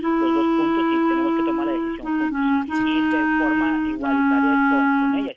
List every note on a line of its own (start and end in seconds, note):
0.00 1.98 E4
2.02 2.30 D#4
2.30 2.63 C#4
2.67 3.98 D#4
3.98 5.28 C#4